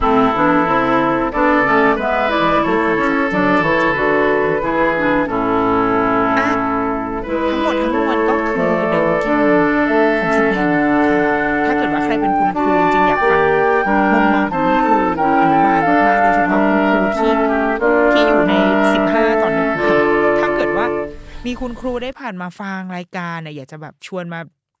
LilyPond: <<
  \new Staff \with { instrumentName = "flute" } { \time 4/4 \tempo 4 = 91 a'2 d''4 e''8 d''8 | cis''4 d''8 cis''8 b'2 | a'2. b'4 | cis''4 d''2 e''4 |
fis''2~ fis''8 g''8 a''4 | g''2 a''4 g''4 | f''4 e''2 d''4 | e''2 d''2 | }
  \new Staff \with { instrumentName = "oboe" } { \time 4/4 e'2 a'4 b'4 | a'2. gis'4 | e'2. b'4 | a'1~ |
a'2. d''4~ | d''4 ais'4 c''8 a'8 ais'8 a'8~ | a'4 ais'4 a'8 g'8 f'4 | ais'4 a'2. | }
  \new Staff \with { instrumentName = "clarinet" } { \time 4/4 c'8 d'8 e'4 d'8 cis'8 b8 e'8~ | e'4 d'8 e'8 fis'4 e'8 d'8 | cis'2. e'4~ | e'4 a4 d'4. cis'8 |
d'2. fis'4 | g'4 d'4 dis'4 e'4 | d'2 cis'4 d'4~ | d'4. cis'8 f'2 | }
  \new Staff \with { instrumentName = "bassoon" } { \time 4/4 a8 b8 c'4 b8 a8 gis4 | a8 cis'8 fis8 e8 d4 e4 | a,2. gis4 | a4 f8 e8 d4 a4 |
d2. d'4 | ais4 g4 c'4 cis'4 | d'4 g4 a4 ais8 a8 | g4 a4 d2 | }
>>